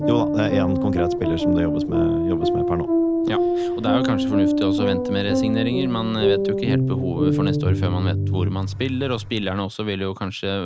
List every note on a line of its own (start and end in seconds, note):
0.00 0.48 D4
0.48 0.95 C4
0.95 1.19 F4
1.23 1.39 E4
1.39 1.87 D4
1.92 2.40 E4
2.40 2.86 F4
2.86 3.32 E4
3.32 3.80 F4
3.84 4.30 C4
4.30 4.78 D4
4.78 5.25 B3
5.28 5.71 C4
5.71 6.19 F#3
6.19 6.64 G3
6.64 7.12 C3
7.16 7.63 D3
7.63 8.58 G2